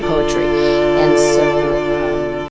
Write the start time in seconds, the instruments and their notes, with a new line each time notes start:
0.00 cello D3, viola F4, violin A4 D5